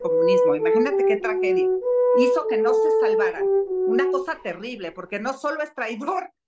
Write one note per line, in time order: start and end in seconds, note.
0.00 0.58 B4
0.58 0.87 A4
0.87 1.19 G4
1.20 1.81 F#4
1.81 2.41 B4
2.41 3.34 A4
3.37 3.66 G4
3.66 4.28 F#4